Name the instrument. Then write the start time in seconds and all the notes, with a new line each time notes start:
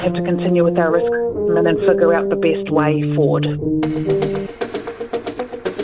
tuba
0.02 F3
0.89 A#3
1.34 G#3
1.80 G3
2.67 D3
3.61 D#3
4.04 G3